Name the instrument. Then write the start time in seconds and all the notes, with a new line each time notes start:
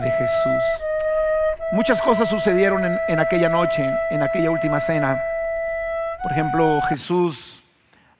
flute
0.00 E5
0.78 D#5
1.59 E5
6.18 F#5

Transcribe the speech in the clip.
de Jesús. Muchas cosas sucedieron en, aquella noche, en aquella última cena. Por ejemplo, Jesús